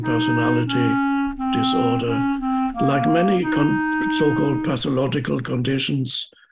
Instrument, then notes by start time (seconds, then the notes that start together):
clarinet
0.00 D#4
0.65 C#4
1.36 C4
2.04 C#4
2.38 C4
2.72 A#3
3.40 D#4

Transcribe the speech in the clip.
personality disorder, like many con- so-called pathological conditions,